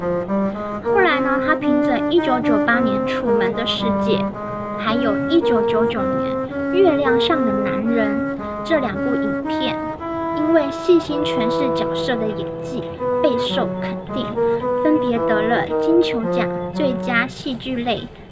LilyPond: \new Staff \with { instrumentName = "bassoon" } { \time 4/4 \tempo 4 = 111 f8 g8 gis8 ais8 c'4 d'4 | dis'8 d'8 c'4 ais8 gis8 g4 | gis4 cis'4 ais4 c'4 | cis'4 ais8 c'4 cis'4 gis8~ |
gis8 cis'4 dis'4 e'4.~ | e'8 e2.~ e8 | b4 fis4 gis8 ais8 b4 | e4 dis4 f4 fis4 | }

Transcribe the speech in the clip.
后来呢，他凭着一九九八年《楚门的世界》，还有一九九九年《月亮上的男人》。这两部影片，因为细心诠释角色的演技备受肯定，分别得了金球奖最佳戏剧类